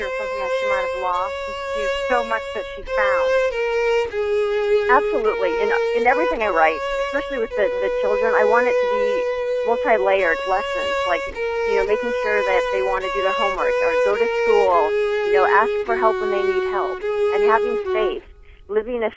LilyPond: \new Staff \with { instrumentName = "violin" } { \time 4/4 \tempo 4 = 106 c''2 cis''2~ | cis''4 c''4~ c''16 ais'4 gis'8.~ | gis'4~ gis'16 ais'4. b'8 cis''8.~ | cis''4~ cis''16 b'2~ b'8.~ |
b'2 cis''2 | ais'4 b'2 cis''4 | b'4 ais'4 gis'2 | fis'2 gis'4. fis'8 | }